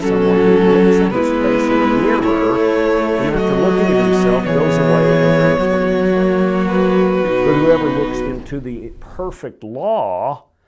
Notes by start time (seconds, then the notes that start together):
0.00 F#3 C#4 F#4 A4
1.10 G#3 B3 E4 B4
2.22 A3 C#5
3.32 F#3 F#4 D#5
3.90 B3
4.45 E3 G#4 C#5
5.57 F#3 F#4
6.15 A#3
6.67 B4
7.23 B2 D#4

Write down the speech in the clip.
someone who looks at his face in a mirror and after looking at himself goes away and forgets what he looks like. But whoever looks into the perfect law